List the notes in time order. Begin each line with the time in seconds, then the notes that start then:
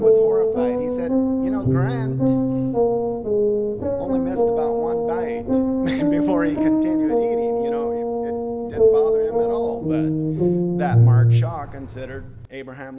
0.00 A3
0.54 B3
1.08 C4
1.64 C3
2.19 C4
2.73 A#3
3.24 G#3
3.81 C#4
4.07 C4
4.35 A#3
5.48 C4
5.99 D4
6.56 D#4
7.08 A#3
8.75 A3
9.30 A#3
9.81 D#3
10.38 F3
10.91 A#2